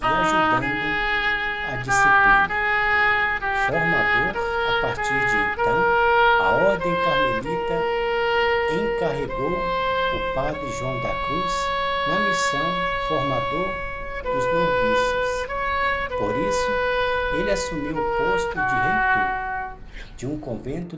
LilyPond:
\new Staff \with { instrumentName = "oboe" } { \time 4/4 \tempo 4 = 97 dis'4 gis'2 g'4 | gis'4. g'8 gis'4 ais'4 | gis'4 ais'2 c''4 | ais'2. c''4~ |
c''4 cis''2.~ | cis''2. b'4~ | b'4 cis''4 b'2~ | b'4 ais'4 fis'2 | }